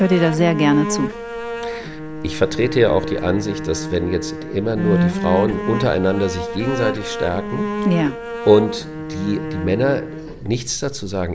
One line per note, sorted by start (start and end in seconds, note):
0.00 0.37 A#3
0.37 1.10 G#3
1.10 1.83 A#3
1.85 4.76 D#3
4.76 5.12 F3
5.12 5.48 G3
5.50 5.86 G#3
5.86 6.60 A#3
6.60 6.96 C4
6.96 7.31 A#3
7.31 8.05 G#3
8.07 8.80 A#3
8.80 10.26 D#3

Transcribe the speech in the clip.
höre dir da sehr gerne zu ich vertrete ja auch die Ansicht, dass wenn jetzt immer nur die Frauen untereinander sich gegenseitig stärken ja. und die, die Männer nichts dazu sagen.